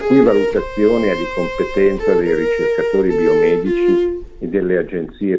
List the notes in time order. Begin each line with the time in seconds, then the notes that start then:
0.00 G#4
0.28 A#4
0.57 C5
1.99 A4
2.24 A#4
3.09 A4
3.65 F4